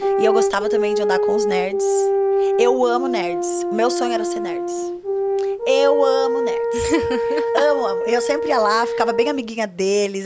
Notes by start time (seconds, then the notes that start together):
0.00 G4
0.57 G#4
1.68 G4
2.81 F4
5.03 G4
5.59 A#4